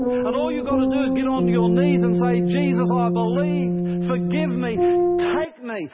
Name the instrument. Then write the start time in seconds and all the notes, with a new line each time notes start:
tuba
0.00 B3
0.69 C4
1.36 F3
4.76 F4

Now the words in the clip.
And all you've got to do is get on your knees and say, Jesus, I believe. Forgive me. Take me.